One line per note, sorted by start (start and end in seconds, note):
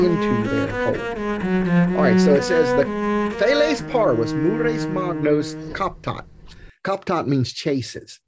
0.00 0.45 G#3
0.45 0.68 C#4
0.70 0.94 B3
0.95 1.16 A#3
1.16 1.40 G#3
1.42 1.65 F#3
1.65 1.87 F3
1.87 2.35 F#3
2.37 2.84 B3
2.84 3.31 G#3
3.31 3.79 A#3
3.79 5.70 D#3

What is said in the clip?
into their hole. All right, so it says the Feles parvus mures magnos kaptot. Kaptot means chases.